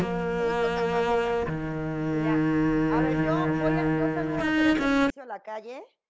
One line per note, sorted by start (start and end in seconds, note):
0.00 1.46 A#3
1.47 4.39 D#3
4.40 4.77 D#4
4.79 5.10 C#4